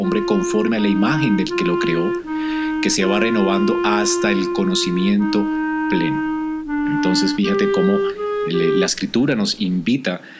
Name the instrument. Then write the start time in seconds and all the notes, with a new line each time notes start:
clarinet
0.00 F4
0.74 D#4
1.47 F4
2.22 D#4
2.98 F4
5.16 D#4
6.64 D4
7.41 G4
8.14 G#4
8.51 G4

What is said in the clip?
hombre conforme a la imagen del que lo creó, que se va renovando hasta el conocimiento pleno. Entonces fíjate cómo la escritura nos invita